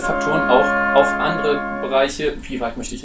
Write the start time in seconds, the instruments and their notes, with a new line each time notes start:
0.00 bassoon C#3, clarinet G#3, oboe F4, flute C#5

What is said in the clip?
Faktoren auch auf andere Bereiche, wie weit möchte ich